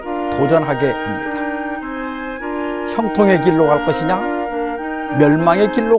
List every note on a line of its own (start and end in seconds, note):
0.00 0.62 D4
0.00 0.61 F4
0.00 1.78 A#4
0.00 0.62 F5
0.62 1.21 D#4
0.62 2.39 D#4
0.62 1.80 G5
1.24 1.80 D4
1.80 2.39 C4
1.80 2.40 C5
1.80 2.99 G#5
2.39 2.98 D4
2.39 2.99 F4
2.39 5.37 A#4
2.98 3.57 D#4
2.98 3.60 D#4
2.98 3.59 G5
3.57 3.87 A#3
3.57 3.89 D4
3.57 4.77 F5
3.89 4.18 C4
3.89 4.16 D#4
4.16 4.49 D4
4.16 4.46 F4
4.47 4.78 A#3
4.47 4.77 D4
4.77 5.06 D#4
4.77 5.95 D#4
4.77 5.36 G5
5.06 5.36 D4
5.36 5.95 C4
5.36 5.95 C5
5.36 5.95 G#5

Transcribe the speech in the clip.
도전하게 합니다. 형통의 길로 갈 것이냐, 멸망의 길로